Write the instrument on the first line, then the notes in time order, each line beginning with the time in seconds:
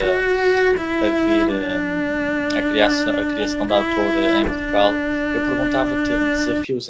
cello
0.01 F#4
0.77 E4
1.48 D4
3.68 E4
4.46 D4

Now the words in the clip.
a, a vir um, a, criação, a criação da autora em Portugal, eu perguntava-te desafios